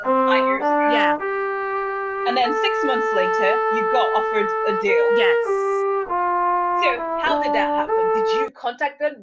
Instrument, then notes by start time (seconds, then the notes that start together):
trombone
0.03 C4
0.60 D4
1.19 G4
2.43 A4
4.86 A#4
5.45 G4
6.08 F4
6.96 E4
7.28 D4
7.87 A4